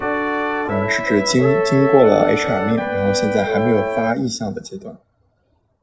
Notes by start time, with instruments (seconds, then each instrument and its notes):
0.00 tuba D4, trombone F#4, horn A4, trumpet D5
0.67 tuba C#4, trombone E4, trumpet E5
1.05 horn B4
1.37 tuba A3, trombone A4, horn C#5
2.03 tuba D4, horn D5, trumpet F#5
2.43 tuba C#4
2.76 tuba B3, trombone B4, trumpet G5
3.44 tuba A3, trombone E4, horn C#5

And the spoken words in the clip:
呃，是指经经过了 HR 面，然后现在还没有发意向的阶段。